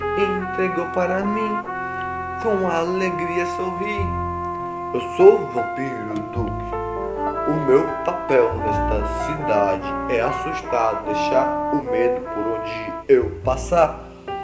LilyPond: \new Staff \with { instrumentName = "trombone" } { \time 4/4 \tempo 4 = 147 gis'4 fis'2 f'4 | fis'2. f'4~ | f'1~ | f'1~ |
f'4. d'8 e'2~ | e'4 d'4 e'4 d'4 | cis'4 fis'4 e'4 d'4~ | d'4 b4 e'2 | }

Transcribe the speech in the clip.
entregou para mim com alegria sorri. Eu sou o vampiro Duque. O meu papel nesta cidade é assustar, deixar o medo por onde eu passar.